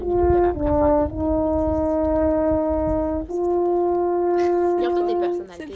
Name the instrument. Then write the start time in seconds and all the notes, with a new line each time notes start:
horn
0.00 F4
0.54 D4
1.09 D#4
3.28 F4